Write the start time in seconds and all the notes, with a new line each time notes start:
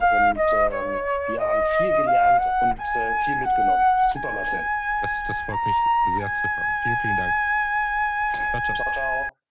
0.00 F5
0.35 D#5
0.70 C#5
1.38 D#5
2.07 F5
2.38 F#5
2.78 G#5
3.44 F#5
4.14 G#5
5.51 A#5
6.19 G#5